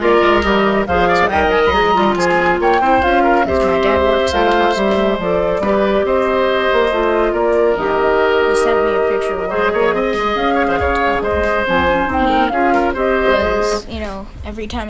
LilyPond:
<<
  \new Staff \with { instrumentName = "flute" } { \time 4/4 \tempo 4 = 139 d''4 dis''4 f''4 g''8 gis''16 b''16 | ais''4 gis''4 g''4 f''4 | e''2 f''4 e''4 | d''2 dis''2~ |
dis''4 d''4 dis''2~ | dis''1 | f''2 dis''4 gis''4 | g''4 f''4 dis''2 | }
  \new Staff \with { instrumentName = "oboe" } { \time 4/4 ais'2 c''8 d''8 dis''4~ | dis''4 gis'4 cis''8 c''4 ais'8 | c''1~ | c''4 b'4 c''2~ |
c''4 ais'2.~ | ais'2 c''8 cis''8 dis''4~ | dis''8 cis''16 c''16 cis''4 c''2~ | c''8 ais'8 gis'8 ais'8 c''2 | }
  \new Staff \with { instrumentName = "clarinet" } { \time 4/4 f'4 g'4 gis'4 ais'4 | gis'8 f'2 e'8 f'4 | g'2 f'4 g'4 | a'4 g'2. |
f'2 g'2~ | g'2 gis'2~ | gis'2. c'8 cis'8 | dis'4 f'4 g'4 gis'4 | }
  \new Staff \with { instrumentName = "bassoon" } { \time 4/4 ais8 gis8 g4 f4 dis4 | gis8 g8 f4 ais8 c'8 cis'4 | c'2 a4 g4 | f4 g4 c'4. ais8 |
a4 ais4 dis2~ | dis2 gis8 ais8 c'8 gis8 | cis'4 cis4 gis4 f4 | c'4 cis'4 c'4 gis4 | }
>>